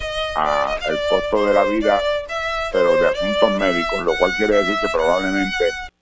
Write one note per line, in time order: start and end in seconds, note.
0.00 0.44 D#5
0.44 0.67 D5
0.67 0.78 D#5
0.80 0.89 F5
0.89 1.34 D5
1.35 1.80 C5
1.80 2.25 D5
2.28 2.72 E5
2.72 3.14 C5
3.14 3.59 D5
3.59 4.04 E5
4.07 4.51 F#5
4.51 4.96 E5
4.98 5.89 F#5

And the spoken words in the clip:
a el costo de la vida, pero de asuntos médicos, lo cual quiere decir que probablemente